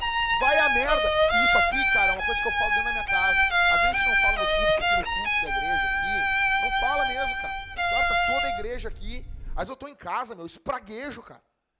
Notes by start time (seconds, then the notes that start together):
0.00 A#5
0.40 G#5
0.87 D#5
1.30 F5
1.71 G5
2.19 G#5
3.07 G5
3.50 F5
3.92 G5
4.36 D#5
4.80 F5
5.05 A#5
5.25 G#5
5.46 G5
7.76 F5